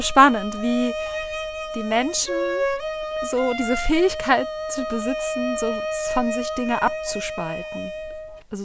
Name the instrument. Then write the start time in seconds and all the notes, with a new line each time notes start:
violin
0.00 D#5
2.26 C#5
2.79 D#5
3.36 F5
3.92 D#5